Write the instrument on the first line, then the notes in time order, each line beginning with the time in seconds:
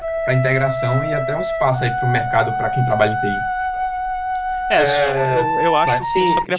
flute
0.00 E5
1.72 F#5
5.14 A5
6.00 A#5